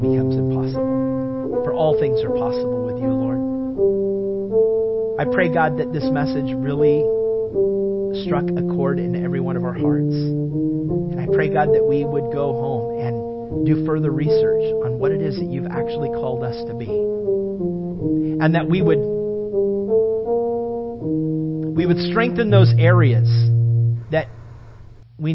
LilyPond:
\new Staff \with { instrumentName = "tuba" } { \time 4/4 \tempo 4 = 80 c4 c'4 b8 a8 b4 | c'4 g4 a4 b4 | c'4 a4 g4 f4~ | f4 d4 dis8 f8 g8 a8 |
ais2 dis4 a4 | g8 f8 ais4. gis8 g8 f8 | dis4 gis4 g8 a8 ais4 | dis4 f4 ais,2 | }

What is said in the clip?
becomes impossible. For all things are possible with you, Lord. I pray, God, that this message really struck a chord in every one of our hearts. And I pray, God, that we would go home and do further research on what it is that you've actually called us to be. And that we would we would strengthen those areas that we